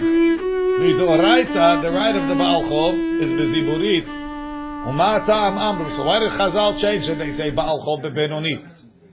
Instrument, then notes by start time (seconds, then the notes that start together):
viola
0.00 E4
0.39 F#4
1.07 E4
1.47 D4
1.87 C#4
2.57 E4
4.04 D4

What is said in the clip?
Yeah. The right of the Baal Chov is ziburit. Uma ta'am amru. So why did Chazal change it? They say Baal Chov bebenonit.